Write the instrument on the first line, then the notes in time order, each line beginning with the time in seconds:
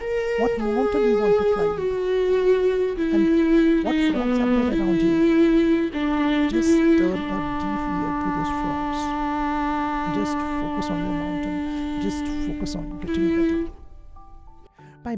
viola
0.00 A#4
0.59 G#4
1.77 F#4
2.96 E4
3.85 D#4
4.13 B3
4.71 E4
5.93 D4
6.52 E4
7.12 D4
13.07 E4